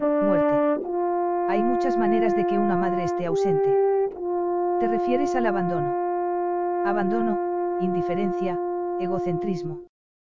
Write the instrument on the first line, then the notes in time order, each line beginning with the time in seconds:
horn
0.00 D4
0.83 F4
3.28 G4
4.14 F4